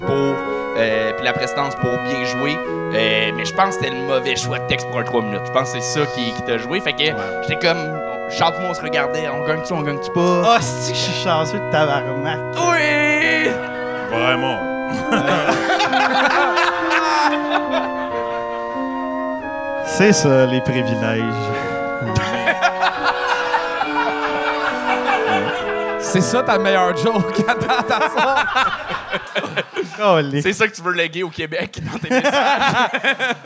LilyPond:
<<
  \new Staff \with { instrumentName = "trumpet" } { \time 4/4 \tempo 4 = 68 fis''4 e''4 dis''4 cis''4~ | cis''4 dis''2. | fis''4 e''4 dis''4 cis''4 | b'2. fis''4 |
g''2~ g''8 a''4.~ | a''8 ais''4. gis''8 g''8 gis''4 | f''4 ais''4 gis''4 fis''4~ | fis''4 e''8 d''8 cis''2 | }
  \new Staff \with { instrumentName = "horn" } { \time 4/4 ais'8 b'8 cis''4 b'2 | ais'4 b'2. | cis''2 b'4 ais'4 | fis'2. b'4~ |
b'8 c''2. d''8~ | d''4. dis''8 cis''8 ais'8 c''4 | gis'8 cis''4. b'4 a'4 | b'2 a'2 | }
  \new Staff \with { instrumentName = "trombone" } { \time 4/4 cis'4 fis'2 gis'4 | fis'1~ | fis'2.~ fis'8 e'8 | dis'1 |
e'4 f'8 g'8 e'8 f'4.~ | f'2 dis'2 | cis'4 fis'4. e'8 d'4~ | d'4 e'2. | }
  \new Staff \with { instrumentName = "tuba" } { \time 4/4 fis8 gis8 ais4 b4 e4 | fis4 b,2 b4 | ais2 b4 fis4 | b,2. b4 |
e'8 c'8 d'8 e'8 c'8 f'8 e'8 d'8 | c'8 ais8. c'8. cis'4. c'8 | cis'8 ais8 fis4 cis'4 d'8 cis'8 | b8 a8 gis4 a2 | }
>>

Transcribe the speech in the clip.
pour. euh, puis la prestance pour bien jouer. Euh, mais je pense que c'était le mauvais choix de texte pour un 3 minutes. Je pense que c'est ça qui, qui t'a joué. Fait que j'étais comme. Chante-moi, on se regardait. On gagne-tu, on gagne-tu pas? Ah, si, je suis chanceux de tabarnak. Oui! Vraiment, ouais. C'est ça, les privilèges. C'est ça ta meilleure joke. Attends, attends C'est ça que tu veux léguer au Québec dans tes messages.